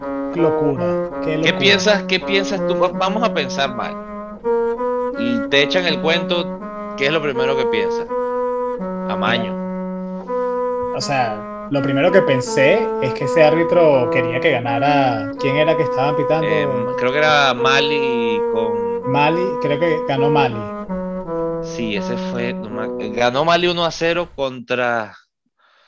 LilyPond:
\new Staff \with { instrumentName = "bassoon" } { \time 4/4 \tempo 4 = 82 cis8 dis8 f8 cis8 fis4 cis8 f8 | fis4 gis4 ais8 b8 cis'8 cis8 | fis4 gis4 ais4 b4 | fis2 b4 gis4 |
cis'8 b8 a4 b4 e4 | cis'4 b2. | ais2 b4. ais8 | gis8 fis8 e4 fis4 b,4 | }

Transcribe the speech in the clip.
locura. Qué, ¿Qué piensas, ¿Qué piensas tú? Vamos a pensar mal. Te echan el cuento, ¿qué es lo primero que piensas? Amaño o sea, lo primero que pensé es que ese árbitro quería que ganara. ¿Quién era que estaban pitando? Eh, creo que era Mali con. Mali, creo que ganó Mali. Sí, ese fue. ganó Mali 1 a 0 contra.